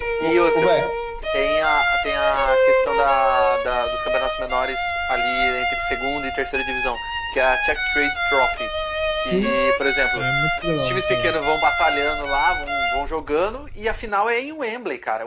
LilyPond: \new Staff \with { instrumentName = "violin" } { \time 4/4 \tempo 4 = 147 ais'2. dis''4 | f''4 dis''8. cis''16 c''4 ais'8 cis''8~ | cis''4 dis''2 f''4~ | f''1 |
gis''4 ais''4 gis''4 fis''4 | f''4 dis''2 cis''4 | fis''4 f''4 dis''2 | f''2 fis''4 f''4 | }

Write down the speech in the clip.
E o, outra, tem a, tem a questão da, da, dos campeonatos menores ali entre segunda e terceira divisão, que é a Czech Trade Trophy. Que, Sim. por exemplo, é legal, os times pequenos legal. vão batalhando lá, vão, vão jogando, e a final é em Wembley, cara.